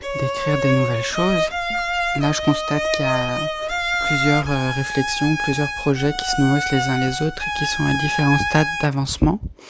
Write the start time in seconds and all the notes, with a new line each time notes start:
0.02 C#5
1.12 D#5
1.50 F5
2.20 D#5
3.68 F5
4.45 G#5
5.94 F#5
7.39 G#5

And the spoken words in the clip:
d'écrire des nouvelles choses. Là, je constate qu'il y a plusieurs euh, réflexions, plusieurs projets qui se nourrissent les uns les autres et qui sont à différents stades d'avancement.